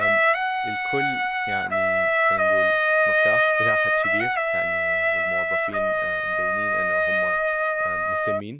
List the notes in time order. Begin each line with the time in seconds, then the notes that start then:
0.00 E5
0.34 F#5
1.70 E5
2.37 D#5
4.03 E5
4.20 F#5
4.36 E5
5.72 D#5